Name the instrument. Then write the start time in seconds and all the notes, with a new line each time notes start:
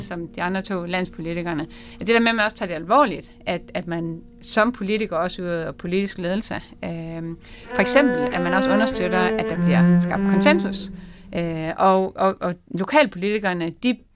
cello
0.00 A#3
7.71 B3
8.33 C4
8.93 A3
9.56 F3
10.13 G3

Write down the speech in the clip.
som de andre to landspolitikerne. At det der med, at man også tager det alvorligt, at, at man som politiker også udøver politisk ledelse. Øh, for eksempel, at man også understøtter, at der bliver skabt konsensus. Øh, og, og, og lokalpolitikerne, de